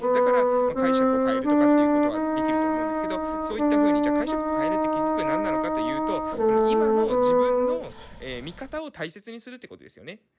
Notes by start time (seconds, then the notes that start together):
0.00 B3
0.74 C4
1.43 D4
2.11 D#4
3.57 D4
4.25 D#4
6.37 A3
7.07 B3